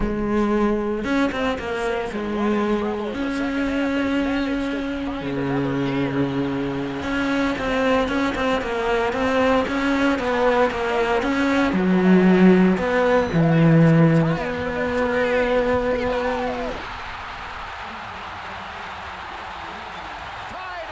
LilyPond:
\new Staff \with { instrumentName = "cello" } { \time 4/4 \tempo 4 = 115 gis2 cis'8 c'8 ais4 | gis2 cis'2~ | cis'2 cis2~ | cis4. cis'4 c'4 cis'8 |
c'8 ais4 c'4 cis'4 b8~ | b8 ais4 cis'4 fis4.~ | fis8 b4 e2 b8~ | b1 | }